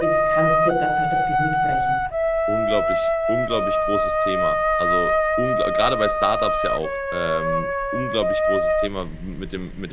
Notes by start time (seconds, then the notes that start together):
0.00 D#5
0.68 F#5
2.10 E5
3.48 D#5
6.81 C#5
8.18 D#5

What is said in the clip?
ist, kann dir das halt das Genick brechen. Unglaublich, unglaublich großes Thema. Also gerade bei Startups ja auch. Ähm, unglaublich großes Thema mit dem, mit